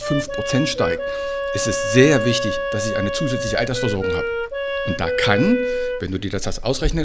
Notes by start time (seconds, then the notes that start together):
0.00 D5
0.27 C#5
0.75 B4
0.97 C#5
3.72 B4
3.99 A#4
4.50 C#5
5.02 B4